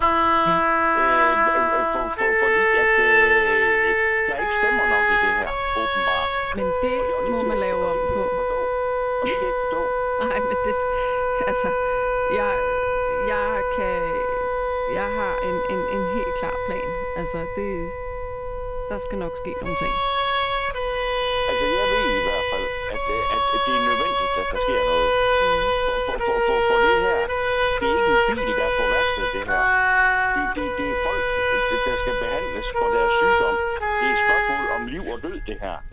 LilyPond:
\new Staff \with { instrumentName = "oboe" } { \time 4/4 \tempo 4 = 55 e'2 a'2 | gis'4 cis''4 b'2~ | b'1~ | b'1~ |
b'2 cis''4 b'4~ | b'4 cis''4. b'4. | ais'4 b'8 ais'8 b'4 fis'4 | b'2 ais'4 gis'4 | }